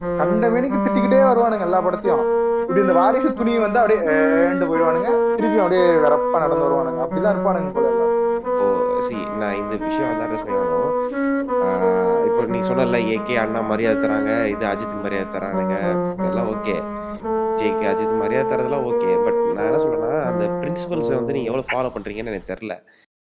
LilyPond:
\new Staff \with { instrumentName = "bassoon" } { \time 4/4 \tempo 4 = 89 f4 g4 gis4 ais4 | c'4 gis4 cis'4 b8 ais8 | dis'8 b4 e4 fis4 ais8~ | ais8 b4 gis4 dis'4 b8~ |
b8 cis'8 b8 ais4 fis4 gis8~ | gis8 cis'4 gis4. fis8 f8 | fis8 gis4 a2~ a8 | ais4 dis4 f4 ais,4 | }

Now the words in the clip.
கண்ட மேனிக்கு திட்டிக்கிட்டே வருவானுங்க எல்லா படத்தையும். இப்படி இந்த வாரிசு துணி வந்து அப்படியே ஏண்டு போயிடுவானுங்க. திருப்பியும் அப்படியே வரப்பா நடந்து வருவானுங்க. அப்படிதான் இருப்பானுங்க போல எல்லாரும். ஓ சி நான் இந்த விஷயம் வந்து அட்ரஸ் பண்ணாலும் இப்போ நீ சொன்னல ஏகே அண்ணா மரியாதை தராங்க இது அஜித்துக்கு மரியாதை தரானுங்க. எல்லாம் ஓகே ஜேகே அஜித் மரியாதை தரதெல்லாம் ஓகே பட் நான் என்ன சொல்றேன்னா அந்த பிரின்சிபல்ஸை வந்து நீங்கள் எவ்வளோ ஃபாலோ பண்ணுறீங்கன்னு எனக்கு தெரில